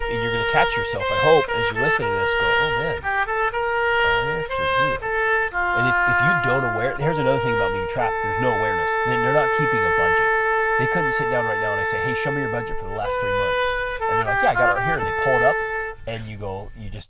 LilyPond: \new Staff \with { instrumentName = "oboe" } { \time 4/4 \tempo 4 = 120 ais'2 c''4 ais'8 a'8 | ais'2 g'8 a'8 ais'4~ | ais'4 c''4 a'4 f'4~ | f'2 ais'2 |
a'1~ | a'1~ | a'2 b'2 | a'8 g'8 f'8 g'8 a'2 | }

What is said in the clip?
and you're going to catch yourself, I hope, as you're listening to this, go, oh man, I actually do that. And if, if you don't aware, here's another thing about being trapped. There's no awareness. They're not keeping a budget. They couldn't sit down right now and I say, hey, show me your budget for the last three months. And they're like, yeah, I got it right here. And they pull it up and you go, you just